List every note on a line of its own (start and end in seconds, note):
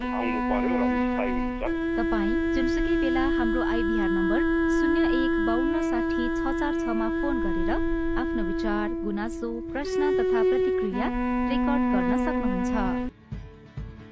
0.00 1.64 B3
1.64 9.82 E4
9.82 10.91 F#4
10.91 13.09 B3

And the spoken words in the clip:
आउनु पर्यो र स्थायी हुनुहुन्छ। तपाई जुनसुकै बेला हाम्रो आइभीआर नम्बर शून्य एक बान्न साठी छ चार छमा फोन गरेर आफ्नो विचार गुनासो प्रश्न तथा प्रतिक्रिया रेकर्ड गर्न सक्नुहुन्छ।